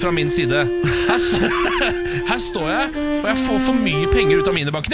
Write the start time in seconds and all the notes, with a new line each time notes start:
0.00 F4
2.58 D#4
2.94 D4
3.25 C4
3.91 G4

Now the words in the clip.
fra min side. Her, st her står jeg, og jeg får for mye penger ut av minibanken.